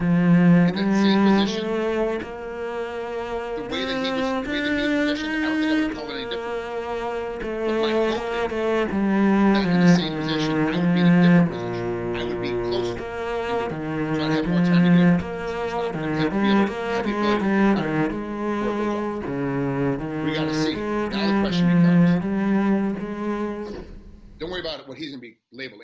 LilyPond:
\new Staff \with { instrumentName = "cello" } { \time 4/4 \tempo 4 = 81 f4 g4 a4 ais4~ | ais4 c'4 d'4 dis'4 | ais2 a4 ais8 a8 | g4 f8 dis4 f4 ais,8~ |
ais,4. ais4 dis4 f8~ | f8 ais4 dis8 g8 ais8 gis8 g8 | dis8 gis4. cis4 dis4 | gis8 g8 f4 g4 gis4 | }